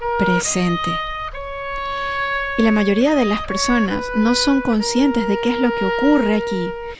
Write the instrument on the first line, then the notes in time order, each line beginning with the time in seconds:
oboe
0.00 A#4
0.43 D#5
1.33 C#5
3.04 D#5
3.47 C#5
3.89 B4
4.79 A#4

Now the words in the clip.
presente. Y la mayoría de las personas no son conscientes de qué es lo que ocurre aquí,